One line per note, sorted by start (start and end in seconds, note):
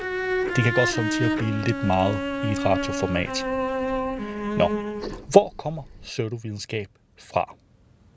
0.00 0.46 F#4
0.49 0.92 F4
0.92 1.38 D#4
1.40 3.24 C#4
3.25 4.17 C4
4.17 5.10 G#3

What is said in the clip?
det kan godt som til at blive lidt meget i et radioformat. Nå, hvor kommer pseudovidenskab fra?